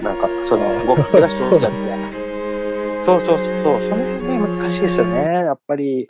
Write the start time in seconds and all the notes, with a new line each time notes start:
0.00 A#3 F4 A#4 C#5
1.05 G3 D#4
2.11 G#3 G#4 C5
3.15 F#3
4.19 F3 F4 C#5